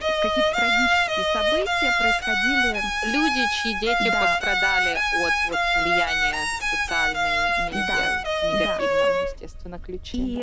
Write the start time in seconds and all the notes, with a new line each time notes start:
0.00 D#5
0.53 F5
1.07 D#5
1.66 F5
2.21 F#5
2.73 G#5
3.86 F5
4.40 F#5
4.94 G#5
5.52 F5
6.07 F#5
6.33 A#5
6.61 G#5
6.88 F#5
7.14 F5
7.72 F#5
8.24 D#5
8.79 C#5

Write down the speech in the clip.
какие-то трагические события происходили Люди, чьи дети Да. пострадали от вот влияния социальной медиа Да, в негативном, естественно, ключе. И